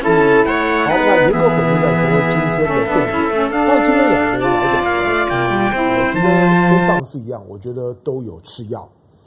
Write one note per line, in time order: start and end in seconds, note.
0.00 0.44 C#4
0.00 0.87 E4
0.00 0.47 A4
0.00 0.45 A5
0.45 0.90 A3
0.45 0.89 C#5
0.45 1.32 F#5
0.87 1.33 B3
0.87 1.31 D#4
0.87 1.30 B4
1.30 2.64 E3
1.30 2.62 B3
1.30 2.61 G#4
1.30 3.51 E5
2.64 2.86 A3
2.64 2.86 C#4
2.64 4.39 A4
2.86 3.08 B3
2.86 3.09 D4
3.09 3.30 C#4
3.09 3.31 E4
3.30 3.50 A3
3.30 3.51 C#4
3.50 4.59 D4
3.50 4.39 D4
3.50 4.38 F5
4.39 5.70 F4
4.39 5.71 D5
4.39 4.84 A5
4.64 4.82 C4
4.82 5.04 A#3
4.82 5.28 F5
5.04 5.26 A3
5.29 5.49 A#3
5.29 6.15 G5
5.49 5.71 G3
5.72 6.13 C4
5.72 6.16 E4
5.72 7.00 C5
6.13 7.00 F3
6.13 7.00 F4
6.13 7.00 A5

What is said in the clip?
嗯，好，那人格毁灭战成为今天的重点。当然，今天两个人来讲呢，嗯，我觉得跟上次一样，我觉得都有吃药。